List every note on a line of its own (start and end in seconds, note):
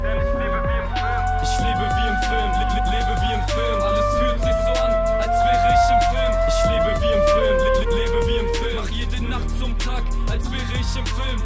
0.00 0.87 C#5
0.90 3.49 F#5
3.49 4.36 D5
4.39 5.25 E5
5.25 6.12 F5
6.13 7.00 E5
7.00 7.39 D5
7.39 7.83 C5
7.84 8.71 A#4